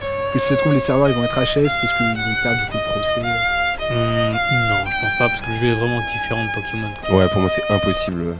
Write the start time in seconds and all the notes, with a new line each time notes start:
0.00 C#5
1.04 D#5
1.63 F5
2.15 F#5
2.71 D#5
3.22 F5
3.78 D#5
4.32 F5
4.85 G5
5.41 G#5
7.02 D#5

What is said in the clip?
que si ça se trouve, les serveurs, ils vont être HS parce qu'ils vont perdre du coup le procès. Hmm, non, je pense pas parce que le jeu est vraiment différent de Pokémon. quoi. Ouais, pour moi c'est impossible.